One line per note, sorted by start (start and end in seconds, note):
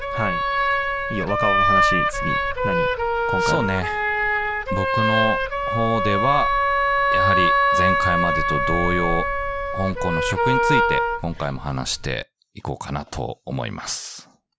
0.00 1.27 C#5
1.27 2.12 D5
2.12 2.54 C#5
2.55 2.97 B4
2.97 3.81 A#4
3.81 4.66 G#4
4.66 5.49 C5
5.49 9.93 C#5
9.95 10.36 B4
10.36 11.20 A#4